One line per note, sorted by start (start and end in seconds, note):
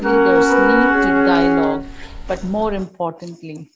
0.00 0.46 A#3
0.00 1.79 C#4
0.00 1.81 F#4
0.00 0.90 A#4
0.47 0.92 B3
0.90 1.82 C#4
0.90 1.79 G#4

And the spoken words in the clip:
leaders need to dialogue, but more importantly,